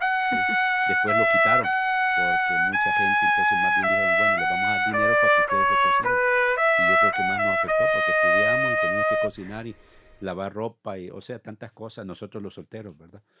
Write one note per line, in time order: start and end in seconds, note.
0.00 1.07 F#5
1.07 1.62 E5
1.63 2.72 F#5
2.72 3.82 G#5
3.82 4.37 E5
4.37 4.92 F#5
4.92 5.47 D5
5.48 6.03 C#5
6.04 6.57 B4
6.57 7.12 E5
7.12 7.38 F#5
7.38 7.66 E5
7.67 9.32 D#5